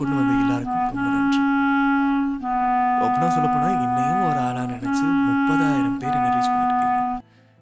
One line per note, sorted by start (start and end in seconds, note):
0.00 0.60 C#4
0.61 0.91 B3
0.92 2.40 C#4
2.40 4.80 B3
4.80 6.00 C#4
6.00 7.20 B3